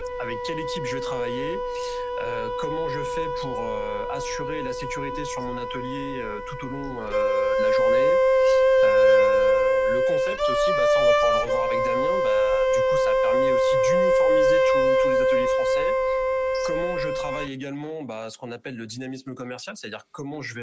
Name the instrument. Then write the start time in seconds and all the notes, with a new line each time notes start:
violin
0.00 B4
7.11 C5
10.37 D5
11.47 C5